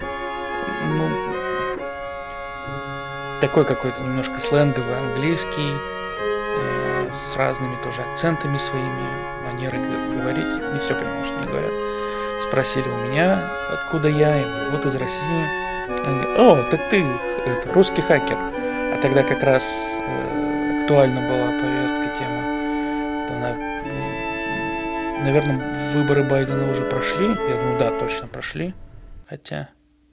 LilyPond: <<
  \new Staff \with { instrumentName = "oboe" } { \time 4/4 \tempo 4 = 68 cis''4. dis''8 f''2~ | f''2 dis''2 | cis''2. dis''8 f''8 | fis''8 f''8 dis''2 f''4 |
fis''4 a''4 gis''2 | fis''4 g''2 fis''4~ | fis''2~ fis''8. g''16 a''4~ | a''8 g''8 fis''4 e''2 | }
  \new Staff \with { instrumentName = "flute" } { \time 4/4 gis'4 ais'8 c''8 cis''2~ | cis''2. c''4 | gis'1 | ais'4 c''2 cis''4~ |
cis''2 d''4 cis''8 b'8 | a'4 b'4 a'2~ | a'1~ | a'2 b'4 a'4 | }
  \new Staff \with { instrumentName = "cello" } { \time 4/4 f'4 fis'4 gis'2~ | gis'4 ais'2 gis'8 fis'8 | f'2. dis'4 | cis'4 gis'2. |
cis'4 fis'2 f'4 | cis'4 d'4 e'4 d'4~ | d'2. e'4~ | e'4 d'2 cis'4 | }
  \new Staff \with { instrumentName = "tuba" } { \time 4/4 cis'4 fis4 cis'4 cis4 | cis'8 c'8 ais8 gis8 fis4 gis4 | cis2. c'4 | ais4 gis2 cis'4 |
a8 gis8 fis4 b4 cis'4 | fis4 b4 cis'4 d'4~ | d'2. cis'4~ | cis'4 d'4 gis4 a4 | }
>>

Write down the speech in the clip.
ну, такой какой-то немножко сленговый английский, э, с разными тоже акцентами своими, манерой говорить. Не все понимал, что они говорят. Спросили у меня, откуда я. Я говорю, вот из России. Они говорят, О, так ты это, русский хакер. А тогда как раз э, актуальна была повестка, тема. Она, наверное, выборы Байдена уже прошли. Я думаю, да, точно прошли. Хотя,